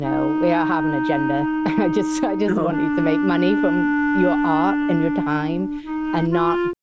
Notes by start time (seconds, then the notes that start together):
0.00 D#4
2.67 D4
5.82 D#4
6.29 F4